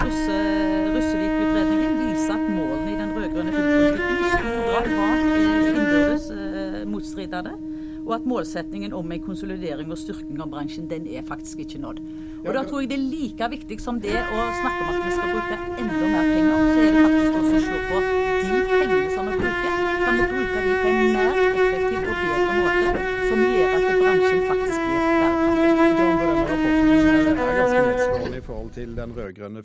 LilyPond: \new Staff \with { instrumentName = "cello" } { \time 4/4 \tempo 4 = 68 dis'1 | d'8 f'8 ais8 dis'4 d'8 dis'4~ | dis'1~ | dis'1 |
f'2 dis'2 | fis'2 f'4 fis'4~ | fis'4 f'4 fis'2 | e'2 dis'4 b4 | }